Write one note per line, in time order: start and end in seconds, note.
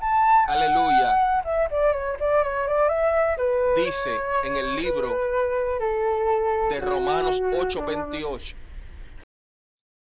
0.00 0.46 A5
0.46 1.43 F#5
1.44 1.68 E5
1.70 1.92 D5
1.92 2.17 C#5
2.20 2.43 D5
2.43 2.67 C#5
2.67 2.88 D5
2.88 3.37 E5
3.37 3.84 B4
3.84 4.81 C#5
4.83 5.79 B4
5.79 6.76 A4
6.78 7.74 F#4
7.75 8.24 D4